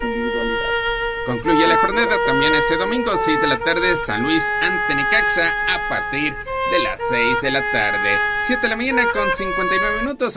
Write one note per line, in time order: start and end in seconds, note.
0.00 1.44 A#4
1.44 1.90 A4
1.90 3.10 A#4
3.11 3.59 A4
3.59 4.07 A#4
4.07 6.46 G#4
6.46 6.94 C5
6.98 7.43 A#4
7.43 8.87 G#4
8.90 9.14 A#4
9.14 9.36 C5
9.36 10.08 C#5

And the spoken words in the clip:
individualidades. Concluye la jornada también este domingo, 6 de la tarde, San Luis ante Necaxa a partir de las 6 de la tarde. 7 de la mañana con 59 minutos.